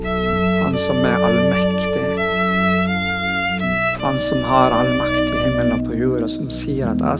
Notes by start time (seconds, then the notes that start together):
0.04 E5
0.73 D5
2.17 E5
2.87 F5
3.59 E5
3.99 D5